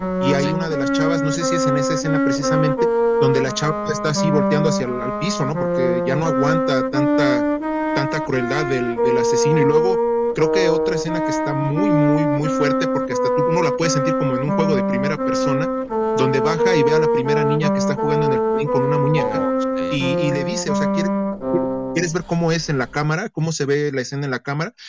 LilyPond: \new Staff \with { instrumentName = "bassoon" } { \time 4/4 \tempo 4 = 87 fis4 cis'4 c'4 cis'8 c'8 | ais4 gis4 g4 gis4 | f4 c'4 d'4 dis'4 | f'4 ais2 dis4 |
dis'4 d'4 c'4 b4 | c'4 g4 c'4 a4 | ais4 a8 g8 a4 b4 | c'4 f4 g4 c4 | }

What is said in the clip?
Y hay una de las chavas, no sé si es en esa escena precisamente, donde la chava está así volteando hacia el piso, ¿no? Porque ya no aguanta tanta, tanta crueldad del, del asesino. Y luego creo que otra escena que está muy, muy, muy fuerte, porque hasta tú uno la puede sentir como en un juego de primera persona, donde baja y ve a la primera niña que está jugando en el jardín con una muñeca oh, y, le dice, o sea, ¿quieres, quieres ver cómo es en la cámara, cómo se ve la escena en la cámara,